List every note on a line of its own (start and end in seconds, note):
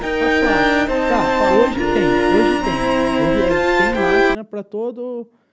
0.00 1.75 D#4
0.00 0.44 D#4
0.00 0.87 A#4
0.00 0.88 G5
0.44 0.87 D4
0.87 1.74 C4
0.87 1.72 C5
0.87 1.76 A5
1.72 2.64 D4
1.72 2.59 F4
1.72 2.59 A#4
1.72 3.50 A#5
2.59 3.46 C4
2.59 3.50 E4
2.59 4.35 C5
3.49 3.92 F4
3.49 3.93 F4
3.49 3.93 A5
3.94 4.35 E4
3.94 4.35 G4
3.94 4.35 G5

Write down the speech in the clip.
tá fácil. Tá, fácil hoje, tem, fazer. hoje tem. Hoje é, tem máquina para todo